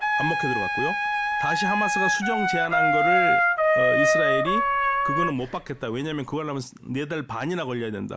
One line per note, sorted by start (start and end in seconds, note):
0.00 2.22 G#5
2.22 2.67 F#5
2.70 3.57 F5
3.57 4.45 D#5
4.45 5.34 C#5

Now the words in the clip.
안 먹혀 들어갔고요. 다시 하마스가 수정 제안한 거를 어, 이스라엘이 그거는 못 받겠다. 왜냐하면 그걸 하면 네 달 반이나 걸려야 된다.